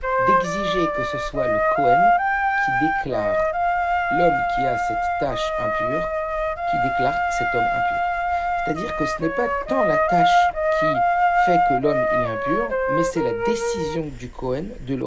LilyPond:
\new Staff \with { instrumentName = "flute" } { \time 4/4 \tempo 4 = 137 c''4 d''2 dis''4 | f''4 g''2 dis''4 | f''1 | dis''2. f''4~ |
f''1 | dis''4 cis''4 dis''4 f''4 | dis''4 f''2 dis''4 | cis''4 c''4 ais'2 | }